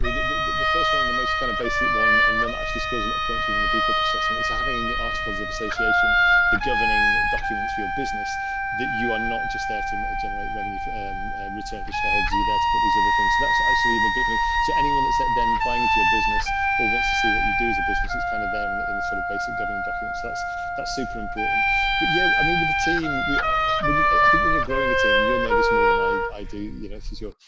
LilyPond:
\new Staff \with { instrumentName = "oboe" } { \time 4/4 \tempo 4 = 73 dis''2 d''4 dis''4~ | dis''2. f''4 | gis''4 g''2.~ | g''2~ g''8 gis''8 ais''4~ |
ais''2. a''4 | g''2 f''2~ | f''2 g''2 | f''8 dis''8 d''4 c''4 ais'4 | }